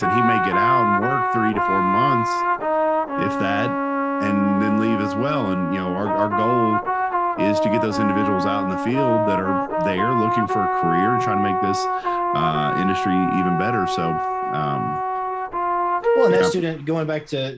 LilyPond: \new Staff \with { instrumentName = "trombone" } { \time 4/4 \tempo 4 = 116 fis'4 f'4 fis'4 f'4~ | f'4 dis'4 cis'2~ | cis'2.~ cis'8. dis'16~ | dis'16 f'4 fis'8 f'8 dis'4 cis'8.~ |
cis'4~ cis'16 dis'4 cis'8 dis'8 f'8.~ | f'16 fis'2. f'8.~ | f'16 fis'2.~ fis'8.~ | fis'2 f'4 ais'4 | }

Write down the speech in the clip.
then he may get out and work three to four months, if that, and then leave as well. And you know, our our goal is to get those individuals out in the field that are there looking for a career and trying to make this uh, industry even better. So, um, well, and that yeah. student going back to